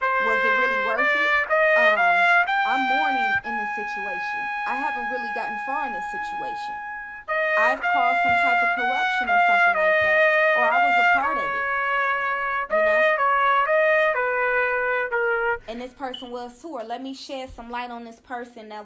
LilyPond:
\new Staff \with { instrumentName = "trumpet" } { \time 4/4 \tempo 4 = 123 c''2 d''4 dis''4 | f''4 g''2 gis''4~ | gis''1~ | gis''2. dis''4 |
f''2 fis''4 f''4 | dis''2 f''4 cis''4~ | cis''2 dis''4 cis''4 | dis''4 b'2 ais'4 | }